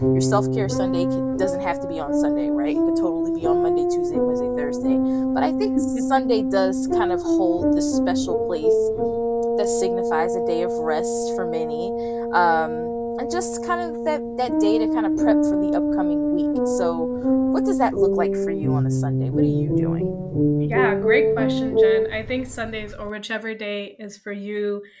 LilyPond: \new Staff \with { instrumentName = "tuba" } { \time 4/4 \tempo 4 = 87 c4 c'4 cis'4 d'4 | e'4 f'4 b4 c'4~ | c'2 f'8 e'8 d'8 c'8 | ais8 a8 ais2.~ |
ais1~ | ais4 dis'4 d'2 | b4 c'4 g4 c4 | d8 e8 fis8 d8 g8 a8 c'8 a8 | }